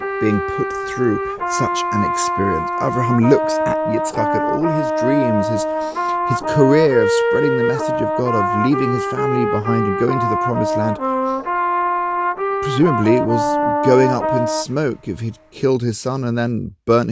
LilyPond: \new Staff \with { instrumentName = "trombone" } { \time 4/4 \tempo 4 = 131 g'2. f'4~ | f'2. dis'4~ | dis'4 d'4 dis'2~ | dis'4 f'4 dis'4 ais'4~ |
ais'4 dis'4 f'4 g'4 | gis'4 g'4 f'4 dis'4 | c'4 f'2 g'4 | f'8 dis'8 d'2 dis'4 | }